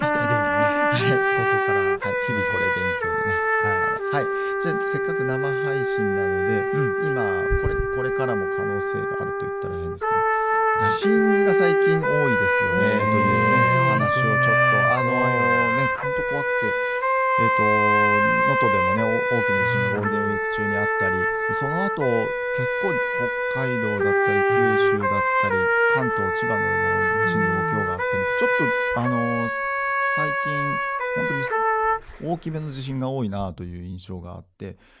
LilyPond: \new Staff \with { instrumentName = "trumpet" } { \time 4/4 \tempo 4 = 60 d'4 g'4 b'4 a'4 | g'1~ | g'2 a'4 g'4 | b'4 c''4 d''4 c''4 |
b'4 c''2 b'4 | a'2 b'2 | g'4 c''8 ais'8 a'2 | b'4 cis''2 b'8 a'8 | }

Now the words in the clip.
ぜひね、はい。ここから。はい。日々これ勉強でね。はいはい。じゃあ、せっかく生配信なので、うん今、これ、これからも可能性があると言ったら変ですけど、地震が最近多いですよね、というね、ね話をちょっ本当にねと、あのね、本当怖くて、えっ、と、能登でもね、お大きな地震がゴールデンウィーク中にあったり、その後、結構北海道だったり、九州だったり、関東、千葉の上も震度5強があったり、ちょっと、あの、最近、本当に大きめの地震が多いなという印象があって、